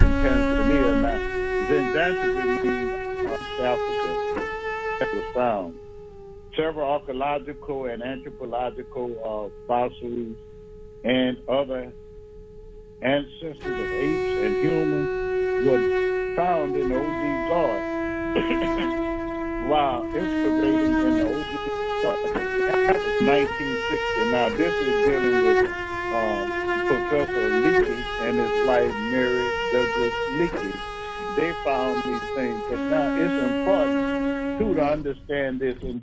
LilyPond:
\new Staff \with { instrumentName = "cello" } { \time 4/4 \tempo 4 = 55 cis'4 fis'2 gis'4 | a'4 gis'2.~ | gis'1~ | gis'8 fis'2. e'8~ |
e'2~ e'8 dis'4 gis'8~ | gis'8 fis'8 gis'8 ais'4 gis'8 fis'8 f'8~ | f'4 fis'8 gis'4 ais'4. | gis'2 cis'2 | }